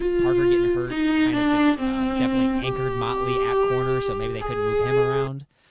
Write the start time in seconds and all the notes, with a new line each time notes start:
0.00 F4
0.90 D#4
1.32 D4
1.77 C4
2.62 G4
4.40 G#4